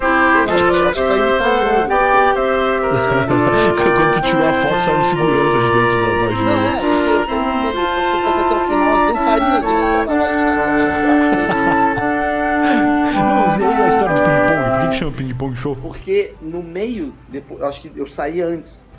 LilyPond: <<
  \new Staff \with { instrumentName = "flute" } { \time 4/4 \tempo 4 = 128 c''4. d''8 e''4 fis''4 | g''4 e''2 d''4 | g''2 a''4 ais''4~ | ais''1~ |
ais''8 a''2 ais''4 a''8 | g''8 a''8 g''8 fis''2~ fis''8~ | fis''8 a''4 fis''2~ fis''8 | g''4 fis''4 d''4 e''4 | }
  \new Staff \with { instrumentName = "oboe" } { \time 4/4 g'4 a'8 b'8 c''2 | d''4 c''4 ais'4 a'4 | d''4 c''2 d''4~ | d''4. c''4 ais'4 c''8~ |
c''2~ c''8 d''4 e''8~ | e''8 cis''4 a'2~ a'8~ | a'1 | b'4 a'4 g'2 | }
  \new Staff \with { instrumentName = "clarinet" } { \time 4/4 e'4 f'4 g'4 a'4 | g'2. f'4~ | f'4 e'4 f'2~ | f'4. e'4 f'4 c'8~ |
c'8 f'2. e'8 | d'8 e'4 d'2~ d'8~ | d'8 e'4 d'2~ d'8~ | d'4 c'4 d'4 c'4 | }
  \new Staff \with { instrumentName = "bassoon" } { \time 4/4 c'4 f4 c'4 b8 a8 | b4 c'4. cis'8 d'8 a8 | ais4 c'4 f4 ais4~ | ais4. c'4 d'4 e'8~ |
e'8 f'4 e'4 d'4 cis'8~ | cis'8 a4 d'4 d4 d'8~ | d'8 cis'4 d'2~ d'8 | g4 a4 b4 c'4 | }
>>